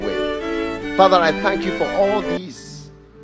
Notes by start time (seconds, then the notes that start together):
0.00 D4 F#4 A4 D5
0.39 C#4 E4 E5
0.80 D4 F#5
1.18 G3 B4 G5
1.40 E4
1.62 A3 C5 F#5
1.80 B3 D4 D5
1.99 C4 G4 E5
2.21 B3 A4 D5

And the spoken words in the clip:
way. Father, I thank you for all these